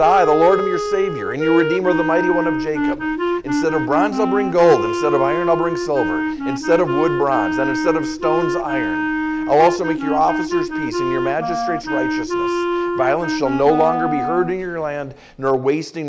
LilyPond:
\new Staff \with { instrumentName = "clarinet" } { \time 4/4 \tempo 4 = 132 gis'2. ais'4 | dis'2 d'8 dis'8 f'8 d'8 | dis'8 d'8 c'4 f'2~ | f'4 dis'4 cis'8 dis'8 f'4 |
dis'2 f'4 dis'4~ | dis'4 f'8 dis'8 cis'8 dis'8 f'8 dis'8 | f'4 ais4 dis'4 f'4~ | f'4 dis'8 cis'8 b2 | }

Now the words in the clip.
I, the Lord, am your Savior, and your Redeemer, the mighty one of Jacob. Instead of bronze, I'll bring gold. Instead of iron, I'll bring silver. Instead of wood, bronze. And instead of stones, iron. I'll also make your officers peace and your magistrates righteousness. Violence shall no longer be heard in your land, nor wasting